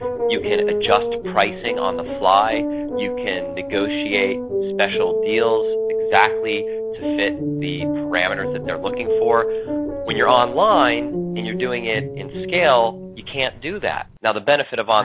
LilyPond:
\new Staff \with { instrumentName = "tuba" } { \time 4/4 \tempo 4 = 146 b8 ais8 gis4 ais4 fis4 | b4 cis'4 d'4 b4 | cis'4 d'4 b4 g4 | a1~ |
a4 d'4 d4 d'4 | cis'8 b8 cis'8 b8 a4. d'8 | cis'8 gis8 cis'4 d'4 f4 | fis4 cis4 fis2 | }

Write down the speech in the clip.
you can adjust pricing on the fly, you can negotiate special deals exactly to fit the parameters that they're looking for. When you're online and you're doing it in scale, you can't do that. Now the benefit of Right.